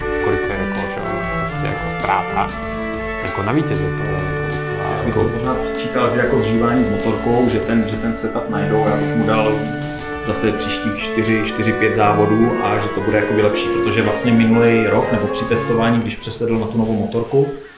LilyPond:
<<
  \new Staff \with { instrumentName = "trumpet" } { \time 4/4 \tempo 4 = 120 d''2 e''4 f''4~ | f''4 e''2 d''4~ | d''2. e''4~ | e''1~ |
e''4 fis''2.~ | fis''2 e''4 d''4 | cis''2 b'4 cis''4 | dis''8 f''16 fis''16 f''4 dis''8 cis''4. | }
  \new Staff \with { instrumentName = "viola" } { \time 4/4 a'4 b'4 cis''4 d''4~ | d''2 cis''4 a'4~ | a'1~ | a'1~ |
a'1 | d''2 cis''4 b'4~ | b'4 ais'4 gis'4 f'4 | ais'4 gis'2. | }
  \new Staff \with { instrumentName = "cello" } { \time 4/4 fis'4 g'2 a'4~ | a'4. e'8 a'8 g'8 fis'4~ | fis'2. cis'4~ | cis'1~ |
cis'4 d'2. | a'4 d'4 a'8 g'8 fis'4 | g'4 fis'8 e'8 dis'4 cis'4~ | cis'2 c'4 f'4 | }
  \new Staff \with { instrumentName = "double bass" } { \time 4/4 d'4 g4 f8 e8 d8 e8 | f8 g8 a2 d4~ | d2. a4~ | a1~ |
a4 d2. | d'8 cis'8 b4 a4 b4 | e4 fis4 gis4 ais4 | gis8 fis8 gis2 cis4 | }
>>